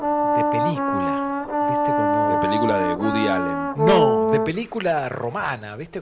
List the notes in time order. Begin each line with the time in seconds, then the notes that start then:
0.00 D4
0.73 C#4
1.49 D4
3.01 C#4
3.76 A3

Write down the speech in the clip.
de película, ¿viste? Cuando... De película de Woody Allen. No, de película romana, ¿viste?